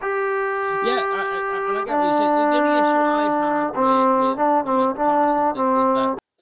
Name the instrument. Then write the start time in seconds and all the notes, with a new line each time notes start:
trombone
0.01 G4
1.88 D4
3.75 C4
4.36 D4
4.64 C4
4.95 D4
5.55 C4